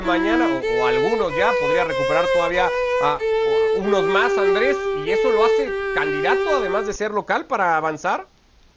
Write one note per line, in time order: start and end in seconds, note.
0.03 0.61 E4
0.61 1.25 A4
1.29 1.88 B4
1.88 2.51 C5
2.52 3.16 B4
3.19 3.81 A4
3.81 5.06 G4
5.06 5.66 A4
5.66 6.92 G4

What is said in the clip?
mañana, o, algunos ya, podría recuperar todavía a, unos más, Andrés, y eso lo hace candidato, además de ser local, para avanzar.